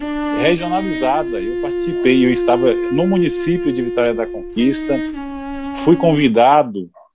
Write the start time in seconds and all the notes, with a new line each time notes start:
0.00 D4
0.58 D#4
1.13 F4
4.58 D#4
5.13 C#4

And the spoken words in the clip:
regionalizada. Eu participei, eu estava no município de Vitória da Conquista, fui convidado